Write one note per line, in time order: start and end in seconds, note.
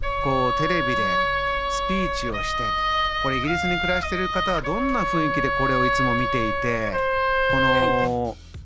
0.02 2.32 C#5
2.32 3.46 D#5
3.46 4.02 F5
4.02 4.60 D#5
4.63 6.92 C#5
6.92 8.08 C5